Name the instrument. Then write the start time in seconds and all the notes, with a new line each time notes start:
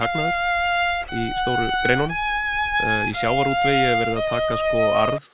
violin
0.00 F5
1.08 F#5
2.09 G#5
3.13 F5
4.15 D#5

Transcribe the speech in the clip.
hagnaður í stóru greinunum í sjávarútvegi er verið að taka sko arð